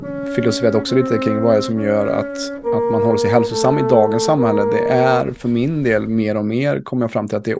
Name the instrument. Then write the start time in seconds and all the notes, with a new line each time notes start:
bassoon
0.00 C#4
0.86 C4
1.74 C#4
2.63 A#3
3.49 A3
4.36 A#3